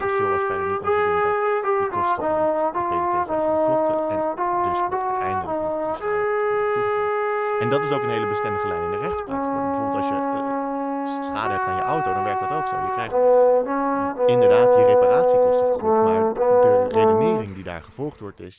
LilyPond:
\new Staff \with { instrumentName = "trombone" } { \time 4/4 \tempo 4 = 110 g'4. gis'4. g'8 f'8 | dis'4 f'4 dis'2 | f'4 fis'4 dis'4 gis'4~ | gis'1~ |
gis'4 cis'2.~ | cis'4 fis'2. | b4 cis'4 b2~ | b4 a4 b4 a4 | }